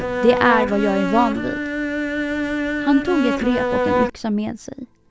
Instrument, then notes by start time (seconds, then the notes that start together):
cello
0.00 B3
0.68 C#4
1.35 D4
3.05 C#4
3.42 B3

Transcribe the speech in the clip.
det är vad jag är van vid. Han tog ett rep och en yxa med sig,